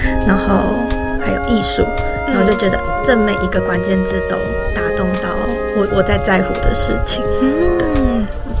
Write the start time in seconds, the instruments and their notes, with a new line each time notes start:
0.00 tuba C4, trombone D#4, horn G#4, trumpet G#5
1.18 tuba C#4, trombone C#4, trumpet F5
1.75 trombone D#4
2.34 tuba A#3, trombone F4, horn C#5
2.96 tuba G#3
3.51 tuba F#3, trombone A#4, trumpet D#5
4.71 tuba G#3, trombone G#4, horn C5
5.88 tuba C#3, horn C#5, trumpet F5
7.07 tuba G#3, horn C5, trumpet D#5
7.64 trombone F#4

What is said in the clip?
然后还有艺术，然后就觉得这每一个关键字都打动到我，我在在乎的事情。嗯，